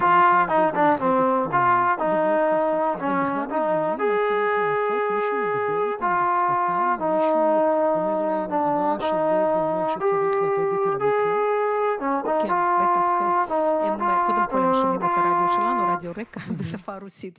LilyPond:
\new Staff \with { instrumentName = "trombone" } { \time 4/4 \tempo 4 = 120 f'4 dis'8 d'8 c'4 f'4 | dis'2 cis'4 dis'4 | gis'1 | f'2 dis'2~ |
dis'4 d'4 dis'2 | g'2 gis'2 | cis'8 dis'8 f'2 dis'4 | f'4 c'4 f'2 | }